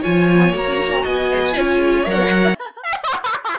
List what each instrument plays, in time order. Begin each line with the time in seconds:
0.00 cello F3, viola F4, violin C#5 G#5
0.52 cello A#3, viola F#4, violin A#5
1.02 cello B3, violin D#5 G#5
1.56 cello C#4, viola F4, violin C#5
2.06 cello F#3, viola A#4, violin F#5